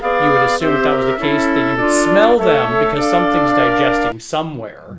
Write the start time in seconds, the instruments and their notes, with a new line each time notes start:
0.00 bassoon B3, clarinet G#4, oboe D5, flute F5
0.59 bassoon C4, clarinet G4, oboe C5, flute E5
0.89 oboe A#4
1.17 bassoon C#4, clarinet E4, oboe A4
1.77 bassoon D4, clarinet F4, flute D5
2.37 bassoon A3, clarinet A4, oboe C#5, flute E5
2.95 bassoon D4, oboe D5, flute F5
3.56 clarinet A#4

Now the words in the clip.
You would assume if that was the case that you would smell them because something's digesting somewhere.